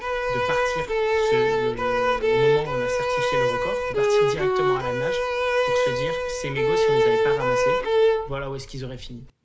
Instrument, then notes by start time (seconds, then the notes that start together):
violin
0.00 B4
0.87 A4
1.77 B4
2.21 A4
2.65 B4
3.93 G#4
4.39 F#4
4.80 B4
6.56 A4
7.39 B4
7.84 A4